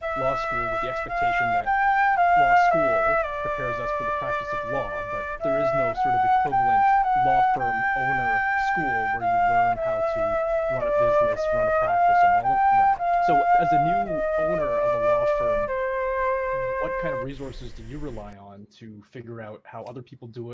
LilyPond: \new Staff \with { instrumentName = "flute" } { \time 4/4 \tempo 4 = 111 e''2 f''4 g''4 | f''4 e''4 d''2~ | d''2 e''4 fis''4 | g''4 fis''4 g''2~ |
g''4 f''4 e''2 | d''4 dis''4 f''4 g''4 | f''2 dis''4 d''4~ | d''4 c''2. | }